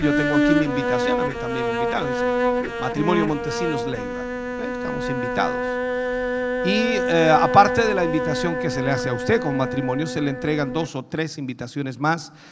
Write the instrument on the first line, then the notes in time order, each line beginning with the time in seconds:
cello
0.01 D4
0.65 B3
1.31 A#3
1.98 B3
2.66 A#3
2.95 G#3
3.28 A#3
3.96 B3